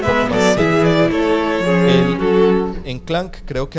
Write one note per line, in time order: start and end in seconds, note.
0.00 0.27 G#3
0.00 0.56 B3
0.00 0.29 B4
0.00 0.29 E5
0.31 0.57 F#3
0.31 0.56 A4
0.31 0.57 D5
0.56 1.11 E3
0.56 1.65 E4
0.56 1.09 G#4
0.56 0.83 E5
0.83 1.10 D5
1.10 1.60 A3
1.10 1.64 A4
1.10 2.18 C#5
1.60 2.13 F3
1.60 2.73 C#4
1.60 2.18 G#4
2.18 2.74 F#3
2.18 2.71 F#4
2.18 2.73 A4